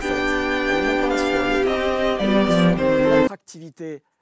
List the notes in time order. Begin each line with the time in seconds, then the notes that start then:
0.00 B3 D4 G4 G5
1.09 F5
1.63 C4 D#5
2.19 G3 B3 D5
2.48 F3
2.75 D#3 C4 C5
3.03 A4